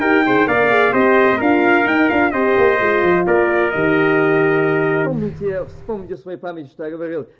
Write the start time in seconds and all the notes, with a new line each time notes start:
0.00 D#4 G4 A#4 G5
0.25 G#4 C5
0.46 A#3 A#4 D5 F5
0.69 G#4
0.91 C4 G4 C5 D#5
1.38 D4 F4 A#4 F5
1.84 D#4 G5
2.09 D4 F4 F5
2.31 C4 G4 C5 D#5
2.57 A#3
2.79 G#3 F4
3.02 F3
3.26 A#3 A#4 D5
3.70 D#3 G4 D#5